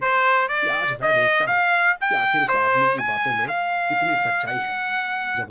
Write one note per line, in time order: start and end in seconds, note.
0.01 0.48 C5
0.48 0.97 D5
1.01 1.46 D#5
1.46 1.96 F5
2.00 2.48 G5
2.48 2.98 C5
2.98 3.47 G#5
3.48 4.46 F5
4.46 5.45 F#5